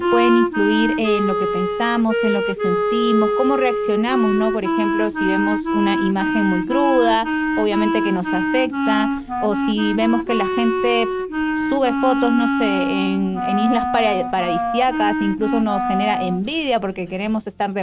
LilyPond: \new Staff \with { instrumentName = "clarinet" } { \time 4/4 \tempo 4 = 117 f'4 dis'4 gis'2 | ais'4 gis'2. | fis'4 e'4 dis'4 e'4 | dis'4 e'4 dis'4 e'4 |
dis'4 cis'4 b8 cis'8 dis'8 e'8 | fis'2 dis'4 cis'4~ | cis'2 b2 | ais4 dis'4 cis'8 b4. | }